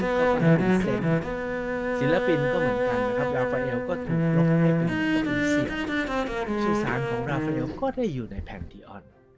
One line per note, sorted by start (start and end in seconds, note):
0.00 0.40 B3
0.40 0.59 E3
0.59 0.79 F#3
0.82 1.02 G#3
1.02 1.22 E3
1.22 4.06 B3
4.07 4.88 E3
4.88 5.25 D#4
5.25 5.65 D4
5.68 5.87 D#4
5.87 6.07 D4
6.07 6.26 C4
6.26 6.46 A#3
6.46 6.87 G#3
6.89 7.28 A#3
7.28 7.68 D#3